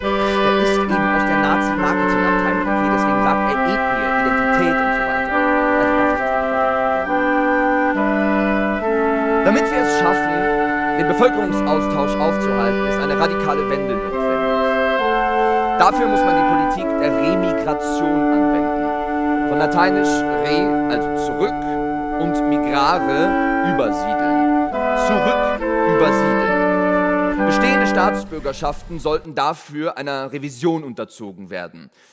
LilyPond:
<<
  \new Staff \with { instrumentName = "flute" } { \time 4/4 \tempo 4 = 68 d''4 b'4 c''4 b'4 | e''2 d''4 e''4 | g''4 e''2 fis''4~ | fis''4 d''2. |
e''4 fis''4 g''4 e''4 | fis''1~ | fis''2 g''4 fis''4 | e''8 d''8 c''4 d''4 b'4 | }
  \new Staff \with { instrumentName = "oboe" } { \time 4/4 b'4 g'4 a'4 g'4~ | g'1~ | g'4 b'4 a'2~ | a'4 b'2. |
c''2 b'4 a'4~ | a'1~ | a'1 | b'4 a'2 g'4 | }
  \new Staff \with { instrumentName = "clarinet" } { \time 4/4 g'4 d'2. | c'2 d'4 c'4 | d'2 cis'4 d'4~ | d'2 g'2~ |
g'4 a'4 d'4 e'4 | d'1~ | d'2 e'4 d'4 | b4 e'4 d'2 | }
  \new Staff \with { instrumentName = "bassoon" } { \time 4/4 g2 fis4 g4 | c'2 b4 c'4 | b4 g4 a4 d4~ | d4 g2. |
c'4 a4 b4 cis'4 | d'2 d2~ | d4 d'4 cis'4 d'4 | gis4 a8 g8 fis4 g4 | }
>>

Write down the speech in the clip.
Der ist eben aus der Nazi-Marketing-Abteilung, okay? Deswegen sagt er Ethnie, Identität und so weiter. Also darf ich jetzt bitte weitermachen? Ja, Damit wir es schaffen, den Bevölkerungsaustausch aufzuhalten, ist eine radikale Wende notwendig. Dafür muss man die Politik der Remigration anwenden. Von lateinisch re, also zurück, und migrare, übersiedeln. Zurück übersiedeln. Bestehende Staatsbürgerschaften sollten dafür einer Revision unterzogen werden,